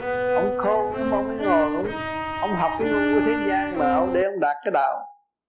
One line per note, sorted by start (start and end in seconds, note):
0.00 0.92 B3
0.92 1.38 C4
1.38 1.85 D4
1.86 2.80 D#4
2.82 3.75 D4
3.75 4.21 C4